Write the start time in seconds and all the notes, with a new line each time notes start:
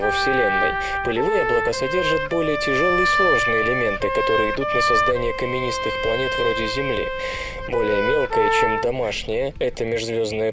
0.00 G4
1.15 A4
1.71 C5
2.29 D5
4.00 C5
4.60 D5
5.14 C5
7.71 B4
8.30 A4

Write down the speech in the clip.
во Вселенной. Пылевые облака содержат более тяжелые и сложные элементы, которые идут на создание каменистых планет вроде Земли. Более мелкая, чем домашняя, эта межзвездная